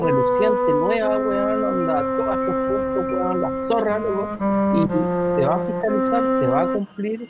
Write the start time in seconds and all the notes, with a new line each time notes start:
0.00 B3
1.00 C4
3.88 G#3
4.39 G3
4.87 F3
5.85 C4